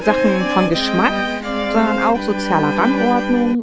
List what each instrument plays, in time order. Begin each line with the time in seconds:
0.00 cello C4, viola D#4, violin C5 G#5
0.38 viola D4, violin D5
0.70 cello G#3, viola C4, violin D#5 G5
1.07 cello G3, viola B3
1.24 cello G#3
1.42 viola C4, violin D5 F5
1.82 violin C5
2.12 cello G3, viola D4, violin B4 G5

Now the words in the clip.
Sachen von Geschmack, sondern auch sozialer Rangordnung